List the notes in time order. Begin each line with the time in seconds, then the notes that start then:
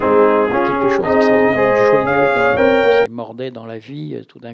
0.00 G#3 C4 D#4 G#4
0.51 C#4 F4
0.79 G4
1.02 C4 D#4 G#4 D#5
1.54 G#3 G#4 C5
2.02 C#4 C#5 F5
2.57 C4 A#4 G5
2.83 A#3